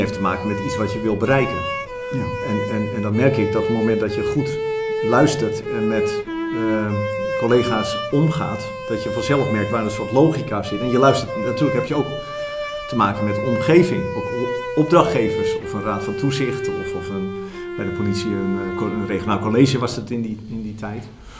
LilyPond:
\new Staff \with { instrumentName = "violin" } { \time 4/4 \tempo 4 = 96 b'2 cis''4 b'4~ | b'4 a'4. gis'8 a'4~ | a'4 gis'4 e'4 c''4 | d''4 c''2.~ |
c''4 d''4 c''4 d''4~ | d''4 c''4 b'2 | a'4 g'2. | f'1 | }